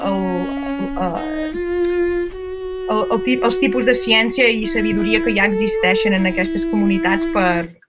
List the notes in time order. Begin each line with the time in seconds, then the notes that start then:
0.00 C#4
1.15 D#4
1.53 F4
2.31 F#4
4.62 E4
5.38 A4
6.17 E4